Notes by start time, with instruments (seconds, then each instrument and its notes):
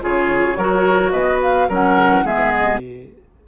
0.00 bassoon C#3, clarinet F4, oboe G#4, flute C#5
0.57 bassoon F#3, clarinet F#4, oboe A#4
1.10 bassoon B3, oboe B4, flute D#5
1.42 flute F5
1.68 bassoon F#3, clarinet C#4, oboe A#4, flute F#5
2.23 bassoon G#3, clarinet B3, oboe G#4, flute E5
2.51 flute D#5